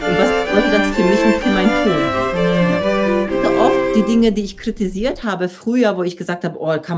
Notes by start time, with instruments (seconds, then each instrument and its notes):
0.00 cello D4, viola A4, violin D5 F5
0.23 cello C4
0.45 cello B3, viola D4, violin G5
0.71 cello G3
0.91 cello A3, viola F4, violin C5 A5
1.16 viola E4
1.40 cello B3, viola D4, violin D5 G5
1.63 violin F5
1.86 cello C4, viola E4, violin E5
2.11 viola G4, violin C5
2.32 cello F3, viola A4, violin D5
2.59 viola D4
2.80 cello G3, viola G4, violin B4
3.05 viola F4
3.26 cello C3, viola E4, violin G4 C5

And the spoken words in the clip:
Und was bedeutet das für mich und für mein Tun? Mhm. Genau. Ganz oft die Dinge, die ich kritisiert habe früher, wo ich gesagt habe, oh, kann